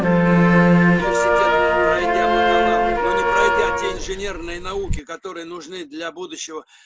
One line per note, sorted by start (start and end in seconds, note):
0.00 0.98 F3
0.00 3.96 F4
0.00 1.00 A4
0.00 1.01 C5
1.00 1.98 A#3
1.00 1.98 A#4
1.00 1.50 D5
1.50 1.99 D#5
1.98 2.95 A3
1.98 2.95 C5
1.98 2.99 F5
2.95 3.94 A#3
2.95 3.93 A#4
2.95 3.99 C#5